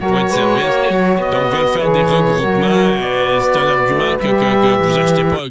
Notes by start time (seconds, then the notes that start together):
0.00 F#3 F#4 A#4 C#5
0.29 G#3 B4
0.60 A#3 C#5
0.90 F#3
1.17 B3 D#5
1.50 B4
1.79 E3 G#4 C#5
2.38 F#3 F#4 A#4
2.98 B3 B4 D5
3.88 A3
4.19 G3 G4 E5
4.79 E3